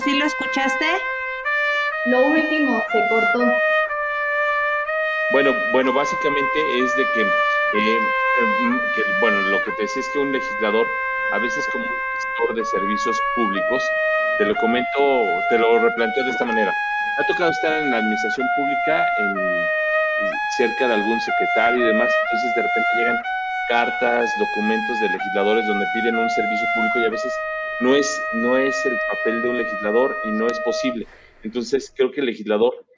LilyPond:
\new Staff \with { instrumentName = "trumpet" } { \time 4/4 \tempo 4 = 62 c''4. d''8 dis''4 f''8 dis''8 | d''4 dis''4 c''4 d''4 | c''4 d''4 c''2~ | c''4 cis''4 dis''4 f''4~ |
f''8 fis''8 gis''4 fis''4 f''4 | dis''4 gis''4 f''8 dis''8 f''4 | fis''4 gis''4 fis''4 f''4 | dis''1 | }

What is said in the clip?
¿Sí lo escuchaste? Lo último, se cortó. Bueno, bueno, básicamente es de que, eh, em, que, bueno, lo que te decía es que un legislador, a veces como un gestor de servicios públicos, te lo comento, te lo replanteo de esta manera. Me ha tocado estar en la administración pública en cerca de algún secretario y demás, entonces de repente llegan cartas, documentos de legisladores donde piden un servicio público y a veces no es, no es el papel de un legislador y no es posible. Entonces creo que el legislador